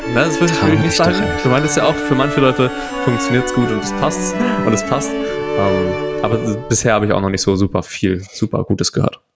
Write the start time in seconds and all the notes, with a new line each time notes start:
0.00 C#4 E4 A4 A5
0.74 G5
0.94 D4 F#5
1.45 D3
1.93 D4
2.18 E5
2.42 F#5
2.66 C#4
2.87 B3 C#4 C#5
3.15 A#3
3.36 B3 D4 F#4
3.63 A3
3.83 G3 B4
4.08 F#3
4.32 G3 E5
4.81 A3 C#4 A4
5.03 D5
5.27 D3 F#4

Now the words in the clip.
Ne, das würde ich nicht sagen. Du meintest ja auch, für manche Leute funktioniert's gut und es passt und es passt. Ähm, aber bisher habe ich auch noch nicht so super viel, super Gutes gehört.